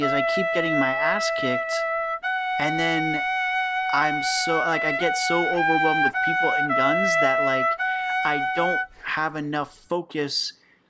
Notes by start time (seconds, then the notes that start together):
0.00 E5
2.22 F#5
4.72 E5
4.99 F#5
5.56 G5
6.13 F#5
6.68 E5
7.78 F#5